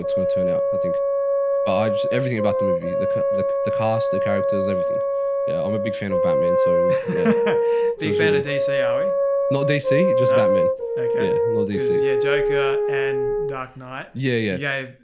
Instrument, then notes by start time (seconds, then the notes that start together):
horn
0.00 C#5
2.36 C5
2.81 C#5
6.09 C5
7.03 A#4
7.97 G#4
8.45 C#5
9.83 C5
10.79 A#4
11.71 G#4